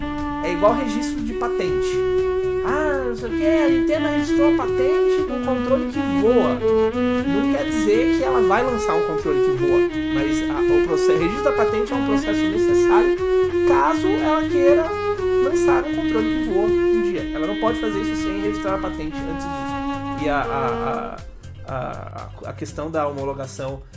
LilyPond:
\new Staff \with { instrumentName = "viola" } { \time 4/4 \tempo 4 = 91 d'2 fis'2~ | fis'4 e'4 d'8 e'8 fis'4 | b4 cis'8 b8 a8 b8 cis'8 dis'8 | e'8 fis'8 gis'4 fis'8 f'8 dis'4 |
f'8 fis'8 gis'4 cis'8 dis'8 f'4 | fis'8 f'8 dis'4 f'8 gis'8 fis'8 f'8 | dis'4 f'4 dis'2~ | dis'4 cis'2 ais4 | }